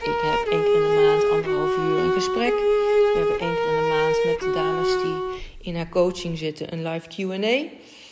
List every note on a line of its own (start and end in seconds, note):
0.00 0.45 A#4
0.45 1.44 G#4
1.45 2.43 F#4
2.45 3.40 G#4
3.40 4.38 A#4
4.41 5.39 F#4